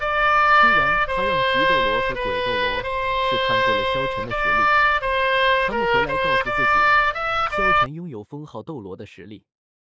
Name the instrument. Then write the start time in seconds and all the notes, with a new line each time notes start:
oboe
0.00 D5
1.07 C5
2.14 B4
2.83 C5
4.30 D5
5.01 C5
5.71 A#4
6.08 C5
6.45 D5
7.13 E5
7.51 D5